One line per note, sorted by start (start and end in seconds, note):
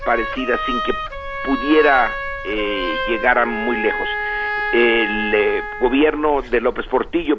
0.00 0.36 C#5
0.36 1.09 D#5
1.10 2.56 C#5
2.56 3.29 C5
3.32 6.25 G#4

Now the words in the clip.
parecidas sin que pudiera eh, llegar muy lejos. El eh, gobierno de López Portillo,